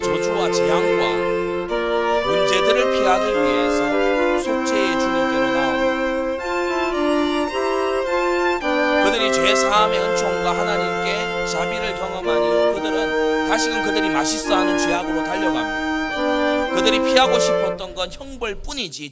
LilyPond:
<<
  \new Staff \with { instrumentName = "violin" } { \time 4/4 \tempo 4 = 108 c''2. d''4~ | d''4 dis''4 f''2 | g''2.~ g''8 a''8~ | a''8 ais''2 a''4 g''8~ |
g''8 e''4 f''2~ f''8~ | f''2 d''4 g''4~ | g''2 gis''4 g''4~ | g''2. d''4 | }
  \new Staff \with { instrumentName = "violin" } { \time 4/4 a'2. ais'4 | d''4 c''2 b'4 | c''1~ | c''8 d''4 c''2 d''8~ |
d''8 c''2.~ c''8~ | c''2 ais'2~ | ais'1~ | ais'4 d''4 c''2 | }
  \new Staff \with { instrumentName = "clarinet" } { \time 4/4 f'1 | g'4.~ g'16 gis'4~ gis'16 g'8 f'8 | e'2.~ e'8 f'8~ | f'4. g'4 f'4 d'8~ |
d'8 g'4 a'2~ a'8~ | a'2 f'4 dis'4~ | dis'2 f'4 dis'4~ | dis'4 d'4 e'4 a'4 | }
  \new Staff \with { instrumentName = "bassoon" } { \time 4/4 f2. ais4 | b4 c'4 d'2 | c'2.~ c'8 f'8 | e'8 d'4 e'4 f'4 b8~ |
b8 c'4 f2~ f8~ | f2 ais4 dis4~ | dis4 dis'4 d'4 dis'4~ | dis'4 b4 c'4 f4 | }
>>